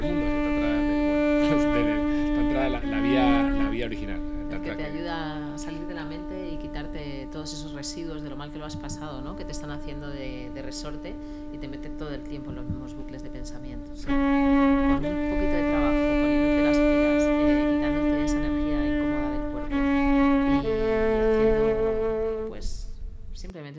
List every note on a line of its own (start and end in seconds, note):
0.00 2.81 D4
2.81 3.75 C#4
3.75 14.06 D4
14.07 15.00 C#4
15.01 19.70 D4
19.70 20.62 C#4
20.62 22.50 A3